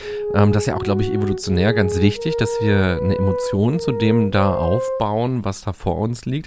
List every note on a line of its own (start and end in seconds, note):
0.00 0.68 G#4
0.68 1.41 F#4
1.44 2.15 G#4
2.15 2.86 A#4
2.86 3.58 B4
3.61 4.31 A#4
4.31 5.03 C5